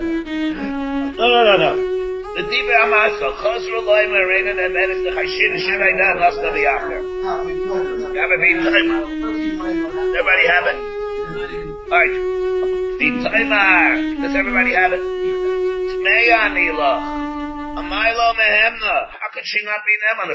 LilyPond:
\new Staff \with { instrumentName = "viola" } { \time 4/4 \tempo 4 = 106 e'8 dis'8 cis'4 fis'2 | gis'2 fis'2~ | fis'2. gis'4 | fis'2. e'4 |
dis'4 e'8 fis'8 gis'2~ | gis'4 fis'2 b8 cis'8 | dis'4 cis'8 b8 fis'2~ | fis'8. e'16 d'2. | }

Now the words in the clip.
No, no, no, no. The Dibra Amaska, Chosru Loim Arena, and then it's the Chashin Shemai Dan Las Nabi Acher. Have a big time. Everybody have it? Alright. The timer. Does everybody have it? Tmeya Nila. Amailo Mehemna. How could she not be Nemana?